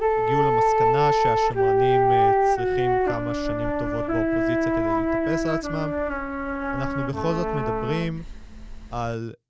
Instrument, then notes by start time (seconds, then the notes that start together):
flute
0.00 A4
1.54 G4
2.56 F#4
3.06 D4
4.08 E4
5.63 D4
6.09 C#4
7.12 A3